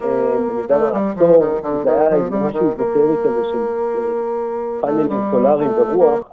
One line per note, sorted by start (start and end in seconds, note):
0.00 0.68 A#3
0.69 0.92 A3
0.92 1.15 G3
1.15 1.38 F3
1.39 1.62 D#3
1.62 1.85 D3
1.85 2.08 D#3
2.09 2.30 F3
2.30 2.52 G3
2.52 2.75 D#3
2.77 4.84 A#3
4.85 5.08 A3
5.08 5.54 G3
5.57 5.98 A3
5.98 6.21 A#3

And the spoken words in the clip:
אה, אני יודע מה, עשור, זה היה איזה משהו איזוטרי כזה של אה, פאנלים סולאריים ורוח,